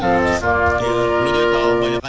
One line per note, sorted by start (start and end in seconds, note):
0.00 0.39 F3
0.00 0.40 C4
0.00 0.40 A4
0.00 0.20 F5
0.21 0.41 D#5
0.39 0.79 A#2
0.39 0.82 A#3
0.39 0.80 F4
0.39 2.00 D5
0.79 1.59 A#3
0.79 2.00 F4
0.79 2.00 A#4
1.61 2.00 A#2